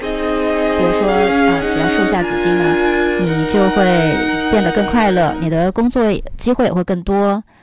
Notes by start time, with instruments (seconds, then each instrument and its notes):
0.00 cello C4, viola D#4, violin G#4 D#5
1.07 cello C#4, viola C#4, violin F5
1.60 viola D#4, violin F#5
2.15 cello D4, viola F4, violin A#4
2.22 violin G#5
3.27 cello D#4, viola D#4, violin F#5